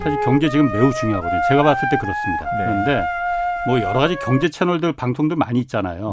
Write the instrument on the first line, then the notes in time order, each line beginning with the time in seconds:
flute
0.00 G#4
0.42 D#5
1.21 F5
1.61 G5
2.02 G#5
2.44 F5
4.03 C#5